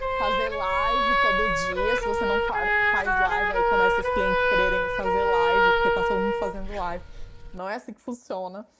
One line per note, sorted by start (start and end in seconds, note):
0.00 0.50 C5
0.50 1.76 C#5
1.76 2.01 B4
2.01 2.51 A#4
2.53 3.04 G#4
3.04 3.28 F#4
3.28 3.54 G#4
3.54 4.03 A#4
4.03 5.03 B4
5.03 6.55 A#4